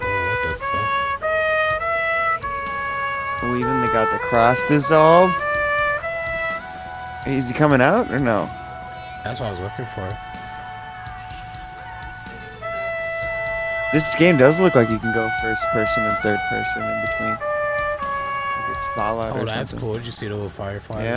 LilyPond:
\new Staff \with { instrumentName = "trumpet" } { \time 4/4 \tempo 4 = 100 b'4 cis''4 dis''4 e''4 | cis''2 a'4 b'4 | cis''4 d''4 e''4 fis''4~ | fis''1~ |
fis''1~ | fis''4 e''2.~ | e''4 fis''4 e''4 fis''4 | e''4 d''4 cis''2 | }